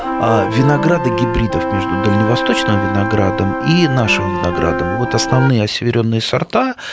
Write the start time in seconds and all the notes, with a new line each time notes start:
0.00 C4 E4 C5 G5
0.24 A#3
0.49 A3 A5
0.74 G3
0.96 F3 F4
1.47 C4 E4 G5
4.02 G3 F4 A5
4.30 F3
4.51 C4 G5
5.00 C3 E4
5.28 A#4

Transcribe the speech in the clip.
э, винограда гибридов между дальневосточным виноградом и нашим виноградом. И вот основные осеверенные сорта сорта,